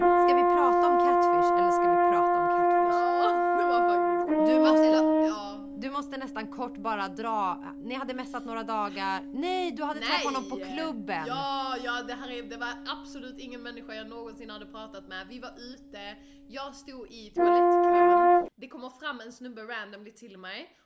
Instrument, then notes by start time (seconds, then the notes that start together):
horn
0.00 F4
4.28 D#4
5.33 C#4
17.36 F4